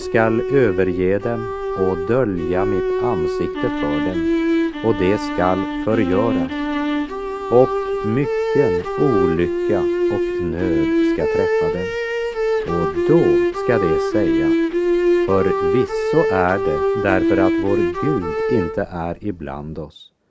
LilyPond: \new Staff \with { instrumentName = "viola" } { \time 4/4 \tempo 4 = 102 fis'2 g'2 | fis'2 d'4 e'4 | d'2 c'4 d'4 | g'2 a'4 g'4 |
f'2 e'4 a'4 | ais'4 a'8 g'8 f'4 g'4 | e'4 f'4 g'4 a'4 | g'4 e'4 f'8 g'8 a'4 | }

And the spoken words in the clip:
skall överge dem och dölja mitt ansikte för dem och det skall förgöras. Och mycken olycka och nöd ska träffa dem. Och då ska de säga, förvisso är det därför att vår Gud inte är ibland oss,